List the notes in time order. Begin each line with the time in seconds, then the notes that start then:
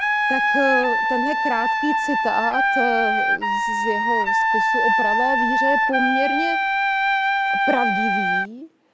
0.00 G#5
0.83 A5
2.53 G5
3.41 A#5
4.25 A5
5.92 G5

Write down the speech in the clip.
tak eh, tenhle krátký citát eh, z jeho spisu o pravé víře je poměrně pravdivý,